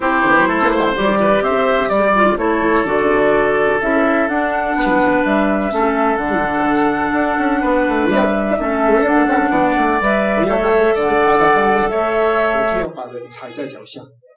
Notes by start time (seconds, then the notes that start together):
0.00 C4 E4 G4 C5
0.26 B3
0.47 A3 A4
0.71 C5
0.94 G3 G4 D5
1.20 B4
1.41 C4 C5 E5
1.89 G3 D5
2.14 F4
2.36 A3 E4 A4 C#5
2.85 D3 F#4 D5
3.80 C#4 E4 E5
4.28 D4 F#5
4.75 B3 B4
5.24 G3 E5
5.70 A3 C#4 A4
6.16 D3 D4 F#5
7.13 D4
7.38 C#4
7.61 B3 B4
7.87 A3
8.09 G3 E5
8.58 A3 C#4 A4
9.04 D4 F#5
9.27 C#4
9.50 B3 D5
9.77 A3
10.01 G3 B4 E5
10.47 A3 A4 C#5
10.94 D3 D5 F#5
11.89 A3 C#5 E5